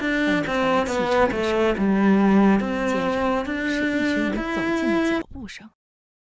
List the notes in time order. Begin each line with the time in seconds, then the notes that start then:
0.00 D4
0.47 C4
0.87 B3
1.31 A3
1.77 G3
2.60 C4
3.45 D4
4.36 E4